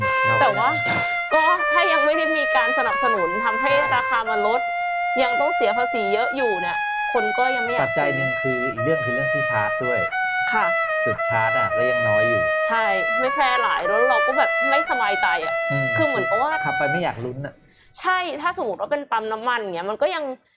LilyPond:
\new Staff \with { instrumentName = "trumpet" } { \time 4/4 \tempo 4 = 113 c''4 f''4. dis''8 d''4 | dis''4. cis''8 c''2 | f''1 | gis''4. fis''4 e''4.~ |
e''8 dis''2 e''8 fis''4 | e''8 dis''8 e''4 dis''2 | e''4 cis''4 d''4 e''4 | fis''4 e''2 fis''4 | }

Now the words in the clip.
แต่ว่าก็ถ้ายังไม่ได้มีการสนับสนุนทำให้ใช่ราคามันลดยังต้องเสียภาษีเยอะอยู่เนี่ยคนก็ยังไม่อยาปักจจัยซื้อหนึ่งคืออีกเรื่องคือเรื่องที่ชาร์จด้วยค่ะจุดชาร์จอะก็ยังน้อยอยู่ ใช่ไม่แพร่หลายแล้วเราก็แบบไม่สบายใจอะคือเหมือนกับว่าขับไปไม่อยากลุ้นอะใช่ถ้าสมมติว่าเป็นปั๊มน้ำมันเงี้ยมันก็ยัง